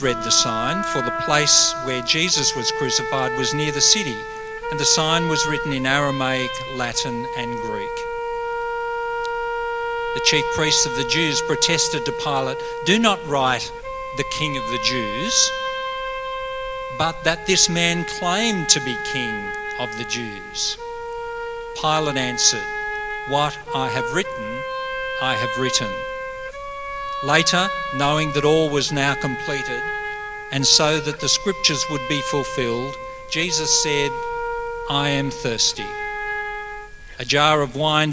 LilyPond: \new Staff \with { instrumentName = "oboe" } { \time 4/4 \tempo 4 = 52 e'2 a'2 | ais'4 c''4 ais'2~ | ais'1 | c''2. gis'4~ |
gis'2 ais'4 gis'4~ | gis'8 ais'8 c''2 cis''4~ | cis''4 gis'4. ais'8 c''4~ | c''4 ais'2 gis'4 | }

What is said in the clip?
read the sign, for the place where Jesus was crucified was near the city, and the sign was written in Aramaic, Latin, and Greek. The chief priests of the Jews protested to Pilate, Do not write the King of the Jews, but that this man claimed to be King of the Jews. Pilate answered, What I have written, I have written. Later, knowing that all was now completed, and so that the scriptures would be fulfilled, Jesus said, I am thirsty. A jar of wine